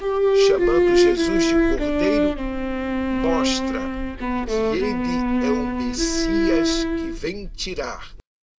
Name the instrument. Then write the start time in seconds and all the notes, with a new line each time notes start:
viola
0.00 G4
0.58 F4
1.16 E4
1.78 D4
2.36 C4
4.19 B3
4.47 A3
4.79 B3
5.97 E4